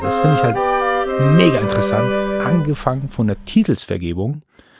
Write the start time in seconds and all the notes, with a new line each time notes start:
0.00 C4 G#4 C5 F5
0.52 B3 G4 D5 G5
0.80 F5
1.04 C4 C5 D#5
1.59 G3 B4 D5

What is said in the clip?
Das finde ich halt mega interessant, angefangen von der Titelsvergebung